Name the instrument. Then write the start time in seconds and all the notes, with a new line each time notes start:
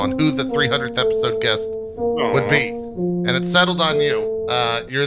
tuba
0.00 C4
0.49 A#3
0.98 A3
1.97 A#3
2.95 F3
3.89 A3